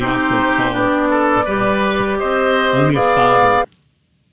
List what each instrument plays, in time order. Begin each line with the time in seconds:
0.00 bassoon C4, clarinet D#4, oboe G4, flute C5
0.70 bassoon B3, clarinet D4
0.76 flute D5
1.09 oboe A4
1.44 bassoon G3, clarinet G4, oboe B4
2.18 bassoon C4, oboe C5, flute D#5
2.92 bassoon B3, clarinet G#4, oboe D5, flute F5